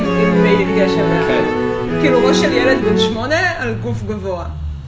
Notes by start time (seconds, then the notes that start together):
0.00 F3 C#4 G#4 C#5
0.33 B4
0.65 F#3 F#4 A4
0.93 E3
1.25 D#3 B3
1.55 B2
1.88 E3 E4 G#4
2.17 F#3
2.50 A3 C#4 F#4
2.79 F#3 A3 G#4
2.96 A4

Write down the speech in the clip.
עם, מעיל גשם מעל. כן. כאילו ראש של ילד בן שמונה על גוף גבוה.